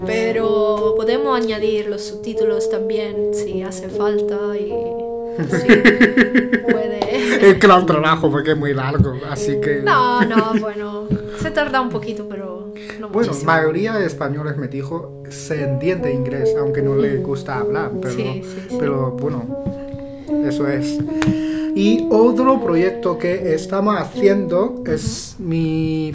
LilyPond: \new Staff \with { instrumentName = "tuba" } { \time 4/4 \tempo 4 = 77 fis8 gis8 a4 gis4 a4 | gis8 fis8 gis4 ais4 b4~ | b8 ais8 gis8 fis8 e8 dis8 cis4 | gis1~ |
gis4 cis2. | cis'8 b8 a8 gis8 fis8 gis8 fis4 | b4 cis'4 d'4 dis'4 | e'4 ais4 fis4 b4 | }